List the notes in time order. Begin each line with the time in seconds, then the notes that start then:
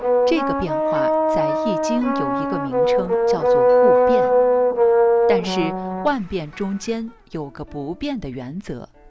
0.00 B3
0.34 C#4
0.66 D#4
2.01 C#4
2.69 B3
3.04 A#3
3.41 B3
4.74 A#3
5.43 F#3